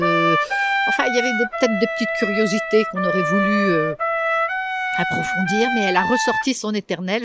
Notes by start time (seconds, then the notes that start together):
0.00 D5
0.49 G5
0.98 F#5
1.52 E5
2.95 D5
3.99 E5
4.48 F#5
5.45 G5
5.94 A5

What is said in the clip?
Euh. enfin, il y avait peut-être des petites curiosités qu'on aurait voulu euh, approfondir, mais elle a ressorti son éternel.